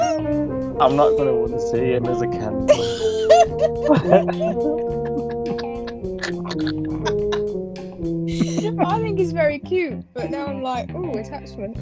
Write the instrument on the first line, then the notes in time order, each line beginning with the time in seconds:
tuba
0.00 D#4
0.23 D4
0.49 C4
0.75 A#3
0.99 A3
1.51 A#3
2.02 F4
2.49 C4
2.75 A#3
2.99 A3
3.49 A#3
4.02 F3
4.52 A#3
6.01 F#3
6.25 F3
6.51 D#3
7.01 G#3
7.51 F#3
7.99 E3